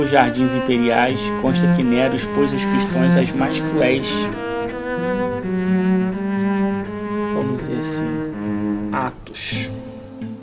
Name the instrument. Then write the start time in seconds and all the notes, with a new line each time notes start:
cello
0.00 D4
0.37 C4
0.71 A#3
1.10 G#3
1.47 F3
1.82 A#3
2.20 G#3
2.52 G3
2.89 F3
3.25 D#3
3.99 G#3
4.32 A#3
4.71 B3
5.42 F#3
6.12 G3
6.85 G#3
7.61 D#3
8.32 G#2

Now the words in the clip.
aos jardins imperiais, consta que Nero expôs aos cristãos as mais cruéis, vamos dizer assim, atos